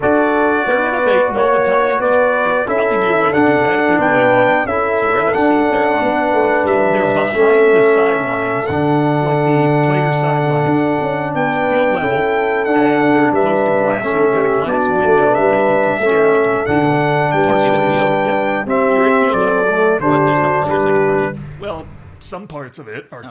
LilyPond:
<<
  \new Staff \with { instrumentName = "trumpet" } { \time 4/4 \tempo 4 = 90 d''2 cis''4 d''4 | e''4 fis''4 g''4 e''4 | fis''2 e''2~ | e''4 fis''2.~ |
fis''4 g''2 fis''4 | e''2 d''4 e''4~ | e''4 fis''4 g''2 | e''4 d''4 c''4 b'4 | }
  \new Staff \with { instrumentName = "horn" } { \time 4/4 a'4 b'4 cis''4 b'4 | a'2 b'4 a'4~ | a'4 b'2 a'4~ | a'1~ |
a'4 b'4 a'2 | b'4 a'8 g'8 fis'4 b'4 | a'2 b'2 | g'4 a'4 g'8 fis'8 g'4 | }
  \new Staff \with { instrumentName = "trombone" } { \time 4/4 fis'1 | e'4 d'2 e'4 | d'2. cis'4~ | cis'4 d'2.~ |
d'2 e'4 d'4~ | d'4 cis'4 d'2 | cis'4 d'2. | c'4. a8 d'2 | }
  \new Staff \with { instrumentName = "tuba" } { \time 4/4 d'4 b4 ais4 b4 | cis'4 d'4 b4 cis'4 | d'8 cis'8 b8 a8 g4 a4~ | a4 d2. |
d'8 cis'8 b4 cis'4 d'4 | g4 a4 b8 a8 g4 | a4 d4 g2 | c'4 fis4 d4 g4 | }
>>